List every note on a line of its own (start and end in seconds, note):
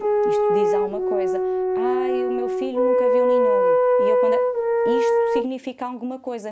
0.00 0.90 G#4
0.91 2.73 F#4
2.73 4.54 B4
4.54 5.45 A#4